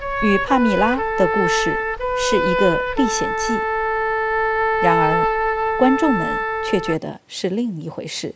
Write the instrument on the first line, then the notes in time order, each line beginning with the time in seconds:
oboe
0.00 C#5
0.47 B4
0.97 A4
1.99 B4
2.96 A4